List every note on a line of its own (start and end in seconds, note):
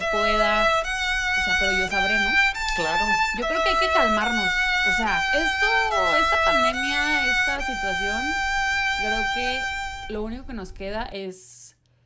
0.00 0.84 E5
0.84 1.89 F#5
1.90 2.54 G5
2.54 3.38 A5
3.41 4.20 E5
4.20 5.05 F#5
5.06 5.90 G5
5.90 6.73 E5
6.73 7.57 F#5
7.59 10.13 G5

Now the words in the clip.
pueda. O sea, pero yo sabré, ¿no? Claro. Yo creo que hay que calmarnos. O sea, esto, esta pandemia, esta situación, creo que lo único que nos queda es